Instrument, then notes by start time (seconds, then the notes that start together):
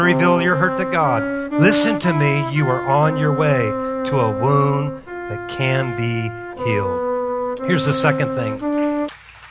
bassoon
0.00 C3
0.49 C4
1.01 C#4
1.50 D4
2.02 E4
2.54 F4
2.99 C4
5.06 F4
6.56 B3
7.57 C4
8.60 D4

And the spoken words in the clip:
reveal your hurt to God, listen to me, you are on your way to a wound that can be healed. Here's the second thing.